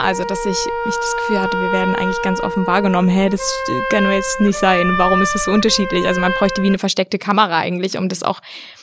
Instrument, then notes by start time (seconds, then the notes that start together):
oboe
0.00 A#4
3.38 C5
4.51 D5
5.66 C5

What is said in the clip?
Also, dass ich, ich das Gefühl hatte, wir werden eigentlich ganz offen wahrgenommen. Hä, das kann nur jetzt nicht sein. Warum ist das so unterschiedlich? Also man bräuchte wie eine versteckte Kamera eigentlich, um das auch